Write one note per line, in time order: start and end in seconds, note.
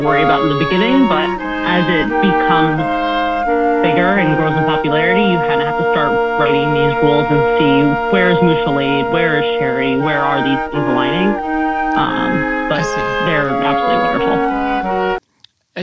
0.00 0.71 C#3
0.00 0.71 G#4
0.00 1.38 C#5
0.00 0.36 F5
0.36 0.69 C#5
0.69 1.40 F#3
0.69 1.06 F#4
0.69 1.38 A#5
1.06 1.36 F4
1.36 3.43 D#4
1.36 2.07 C5
1.36 2.07 G#5
1.42 2.07 G#3
2.07 2.76 A#3
2.07 2.76 G4
2.07 2.77 G5
2.76 3.45 G#3
2.76 3.45 C5
2.76 4.14 F5
3.45 4.13 A#3
3.45 4.14 D4
3.45 12.09 A#4
4.13 4.48 F3
4.13 4.84 D#4
4.13 4.83 G5
4.51 4.83 D#3
4.83 10.00 A#3
4.83 9.99 D4
4.83 9.99 F5
9.99 10.68 D#4
9.99 10.70 D#4
9.99 10.68 G5
10.71 11.42 D4
10.71 11.39 F4
10.71 11.36 G#5
11.36 12.77 D#4
11.36 12.05 D#4
11.36 12.05 G5
12.05 12.74 C4
12.05 12.77 G#4
12.05 13.43 G#5
12.77 13.46 G#3
12.77 14.15 G#4
12.77 13.46 C5
13.46 13.79 C#4
13.46 14.48 C#5
13.46 14.15 F5
13.79 14.14 B3
14.15 14.50 A#3
14.15 14.84 C#4
14.15 15.18 F#5
14.48 14.81 G#3
14.48 14.83 B4
14.81 15.16 F#3
14.81 15.18 F#4
14.81 15.18 A#4